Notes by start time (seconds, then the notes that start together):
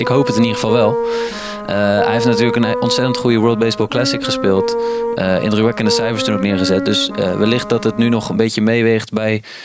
0.00 B3
0.65 A#3
1.30 G#3
1.95 A#3
2.59 B3
3.23 G#3
3.89 C#4
4.21 C4
4.53 A#3
5.19 G#3
5.82 A#3
6.13 C4
6.46 C#4
7.08 G#3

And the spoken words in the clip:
Ik hoop het in ieder geval wel. Hij heeft natuurlijk een ontzettend goede World Baseball Classic gespeeld. Indrukwekkende cijfers toen ook neergezet. Dus wellicht dat het nu nog een beetje meeweegt bij